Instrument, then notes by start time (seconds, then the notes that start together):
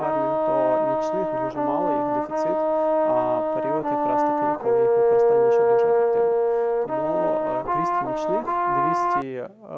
trombone
0.00 D#4
1.53 D4
2.28 D#4
3.82 D4
4.61 A#3
6.87 D#4
7.66 F4
8.05 D#4
8.46 F4